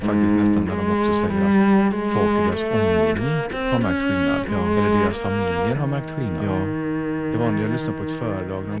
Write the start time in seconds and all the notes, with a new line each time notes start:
0.02 G#2
0.68 G#3
1.29 G3
1.91 G#3
2.52 A3
3.17 A#3
3.52 C4
3.82 C#4
4.47 G#3
5.11 A#3
5.75 D#3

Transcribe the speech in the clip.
faktiskt nästan när de också säger att folk i deras omgivning har märkt skillnad. Ja. Eller deras familjer har märkt skillnad. Ja, Det var, jag lyssnade på ett föredrag någon